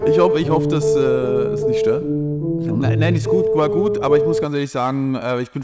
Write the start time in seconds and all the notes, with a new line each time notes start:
0.00 A3
0.43 D3
0.80 A3
1.20 G#3
1.60 A3
2.00 D3
2.40 E3
2.82 A2
3.24 A3
3.62 G#3
4.06 A3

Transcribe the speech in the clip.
Ich hoffe, ich hoffe, dass äh, es nicht stört. Nein, nein, ist gut, war gut, aber ich muss ganz ehrlich sagen, äh, ich bin